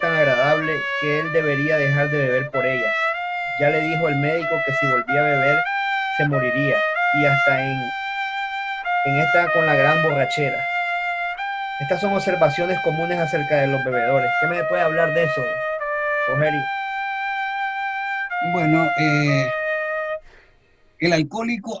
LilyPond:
\new Staff \with { instrumentName = "trumpet" } { \time 4/4 \tempo 4 = 95 d''4 cis''4 d''2 | e''4 f''2 e''4 | f''4 g''4 dis''4 f''4 | g''2 f''4 dis''4 |
f''2 g''2~ | g''2 f''4 dis''4~ | dis''4 d''4 g''2~ | g''4 f''4. dis''4. | }